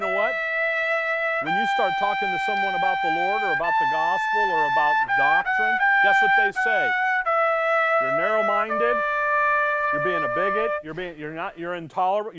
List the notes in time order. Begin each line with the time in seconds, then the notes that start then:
0.00 E5
1.45 G5
3.62 A5
5.07 G5
5.44 F#5
5.79 G5
6.55 F#5
7.25 E5
8.68 D5